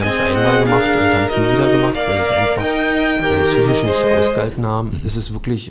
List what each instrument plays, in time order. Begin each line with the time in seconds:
0.00 cello C4, viola G#4, violin D#5 G#5
0.34 violin F#5
0.65 cello D4, violin A#4 F5
1.28 cello D#4, viola F#4, violin D#5
1.93 cello A#3, viola A#4, violin D5 F5
2.56 cello D#4, violin D#5 G5
3.19 cello D#3, viola G4, violin A#4
3.66 violin D#5
3.82 cello G#3, viola G#4, violin C5